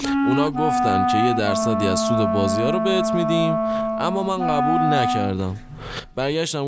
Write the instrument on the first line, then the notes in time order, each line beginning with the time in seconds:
clarinet
0.00 C#4
0.51 B3
1.42 A3
4.36 B3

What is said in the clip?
اونا گفتن که یه درصدی از سود بازی ها رو بهت میدیم اما من قبول نکردم. برگشتم